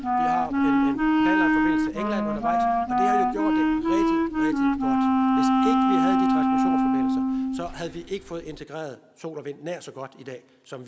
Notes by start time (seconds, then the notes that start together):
0.00 B3
0.48 C#4
0.95 D#4
1.91 G#3
2.40 A#3
2.86 B3
3.33 D#4
3.81 E4
4.30 D#4
4.51 C#4
4.77 C4